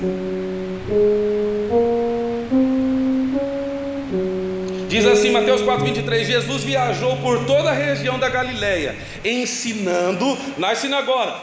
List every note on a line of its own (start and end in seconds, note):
0.00 0.82 F#3
0.89 1.69 G#3
1.69 2.50 A#3
2.50 3.31 C4
3.31 4.10 C#4
4.10 4.92 F#3
4.98 5.76 G#3
5.76 8.23 C#3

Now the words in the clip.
Diz assim Mateus 4,23: Jesus viajou por toda a região da Galileia, ensinando nas sinagogas,